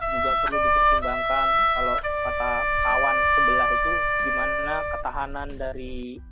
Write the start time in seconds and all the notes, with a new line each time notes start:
0.00 E5
0.51 D5
1.01 E5
2.03 D5